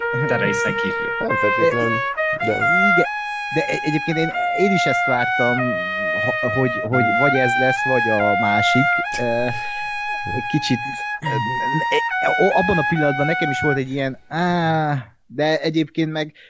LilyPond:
\new Staff \with { instrumentName = "trumpet" } { \time 4/4 \tempo 4 = 139 ais'2. c''4 | cis''4 dis''8 f''16 fis''16 f''4 gis''4~ | gis''4. fis''8 f''2 | fis''4 dis''2. |
f''4 g''4 gis''4 f''4~ | f''4 gis''2.~ | gis''2 ais''2 | fis''4 gis''4 fis''2 | }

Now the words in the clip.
Daenerysnek kívül. Nem feltétlen, de... Igen, de e- egyébként én, én is ezt vártam, hogy, hogy hmm. vagy ez lesz, vagy a másik. Kicsit abban a pillanatban nekem is volt egy ilyen á, de egyébként meg